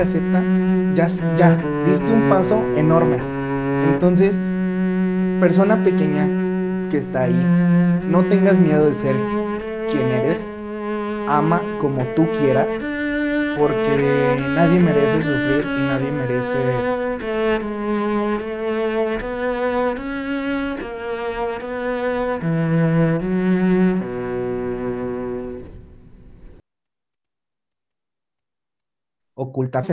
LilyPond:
\new Staff \with { instrumentName = "cello" } { \time 4/4 \tempo 4 = 75 fis4. e8 d8 cis8 b,4 | cis4 fis2.~ | fis4 f4 fis4 gis4 | a4 gis2 a4 |
d'4 a8 b8 cis'8 a8 d'8 cis'8 | b4. a8 gis4 a4 | b4 cis'4 ais4 b4 | e4 fis4 b,2 | }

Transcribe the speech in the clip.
acepta, ya, ya, diste un paso enorme. Entonces, persona pequeña que está ahí, no tengas miedo de ser quien eres, ama como tú quieras, porque nadie merece sufrir y nadie merece ocultarse